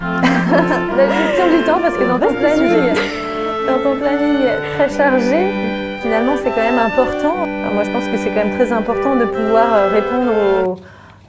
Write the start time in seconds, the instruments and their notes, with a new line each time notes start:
0.00 cello F3, saxophone A3, clarinet C4, oboe F4
0.23 saxophone A#3, oboe G4
0.44 saxophone C4, clarinet F4, oboe A4
0.87 cello G3, saxophone A#3, oboe A#4
1.11 clarinet E4
1.29 cello A3, saxophone C4, clarinet F4, oboe C5
1.76 cello A#3, saxophone A#3, oboe D5
2.00 saxophone C4
2.21 cello A#2, saxophone D4, clarinet A#4, oboe F5
2.47 saxophone C#4
2.65 cello F3, saxophone D4, clarinet A4
2.89 cello G3, clarinet A#4
3.09 cello A3, clarinet A4, oboe E5
3.55 saxophone C#4
3.99 saxophone D4, cello D4, oboe F#5
4.45 cello D3
4.88 cello G3, clarinet B4, oboe G5
5.98 cello B3, saxophone G4, clarinet D5
6.43 cello C4, clarinet E5, oboe A5
6.87 cello D4, saxophone F#4, clarinet D5
7.11 oboe G5
7.32 cello G3, saxophone D4, clarinet B4
8.89 saxophone G4, oboe D5
9.30 cello C4, clarinet C5, oboe E5
9.77 cello B3
10.20 cello A3, saxophone A4, oboe F5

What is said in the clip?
la gestion du temps, parce que dans ton planning, dans ton planning très chargé, finalement, c'est quand même important. moi, je pense que c'est quand même très important de pouvoir répondre aux,